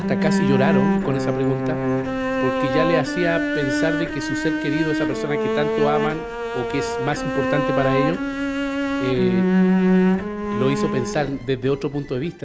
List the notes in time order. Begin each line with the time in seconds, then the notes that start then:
0.00 G3
1.03 C3
2.04 C4
3.04 D4
4.08 D#4
5.10 A3
6.11 A#3
7.15 C4
8.14 C#4
9.17 F#3
10.19 G#3